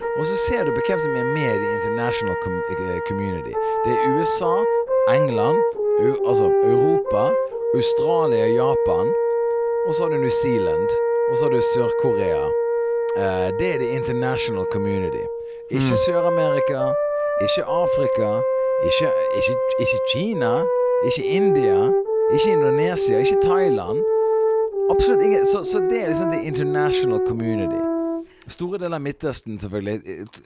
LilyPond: \new Staff \with { instrumentName = "horn" } { \time 4/4 \tempo 4 = 68 ais'1 | a'4 ais'8 c''8 ais'8 gis'8 g'4 | c''8 ais'2.~ ais'8~ | ais'1~ |
ais'2 c''4 d''4 | c''2. b'4 | g'4 a'4 g'4 a'4 | g'4 fis'8 e'8 fis'4 e'4 | }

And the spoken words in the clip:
Og så ser du på hvem som er med i The International eh, Community. Det er USA, England, eu altså Europa, Australia, Japan. Og så har du New Zealand. Og så har du Sør-Korea. Eh, det er the international community. Ikke Sør-Amerika, ikke Afrika, ikke, ikke, ikke Kina, ikke India, ikke Indonesia, ikke Thailand. Absolutt ingen Så, så det er liksom the international community. Store deler av Midtøsten, selvfølgelig.